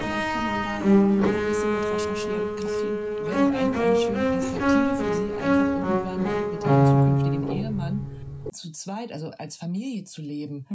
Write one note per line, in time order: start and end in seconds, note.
0.00 0.81 D#4
0.81 1.23 G3
1.24 3.32 G#3
3.32 3.52 C#4
3.52 3.73 C4
3.74 4.14 A#3
4.14 4.56 C4
4.59 4.99 C#4
4.99 5.40 G#3
5.40 5.82 C#4
5.82 6.23 F#3
6.25 6.65 G#3
6.65 7.48 C#3